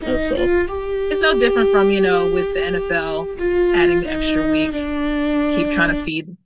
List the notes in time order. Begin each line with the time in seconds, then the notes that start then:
0.01 D#4
0.36 F4
0.68 G4
3.38 F4
4.04 D#4
4.72 D4